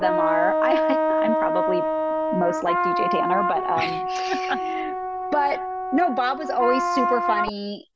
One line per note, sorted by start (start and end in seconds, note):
0.00 2.65 D#4
2.67 3.55 F4
3.55 6.59 F#4
6.59 7.47 F4